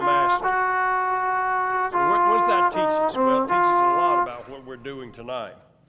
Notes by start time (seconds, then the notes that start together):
0.00 F4
0.43 F#4
1.93 F4
2.73 D#4
3.13 C4
3.49 F4